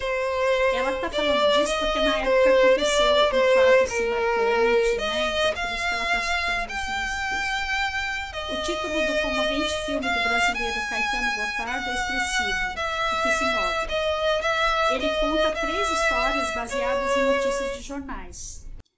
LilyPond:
\new Staff \with { instrumentName = "violin" } { \time 4/4 \tempo 4 = 108 c''2 d''4 dis''4 | c''4 d''4 c''4 ais'4~ | ais'4 dis''4 f''2 | g''2. dis''4~ |
dis''2 f''4 gis''4~ | gis''4 fis''2 e''4~ | e''4 dis''4 e''4 dis''4 | e''2 cis''2 | }